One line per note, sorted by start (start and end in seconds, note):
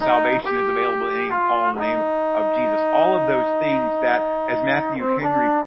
0.00 0.43 D#4
0.45 1.30 G4
1.30 1.74 F4
1.78 4.99 D#4
4.99 5.21 C4
5.22 5.65 D4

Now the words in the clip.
Salvation is available to any who call on the name of Jesus. All of those things that, as Matthew Henry